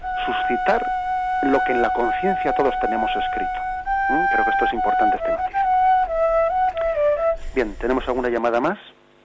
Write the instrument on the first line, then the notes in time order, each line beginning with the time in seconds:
flute
0.00 F#5
3.84 G5
4.72 F#5
5.18 E5
5.36 F#5
5.52 G5
5.62 F#5
6.07 E5
6.49 F#5
6.73 E5
6.94 D5
7.16 E5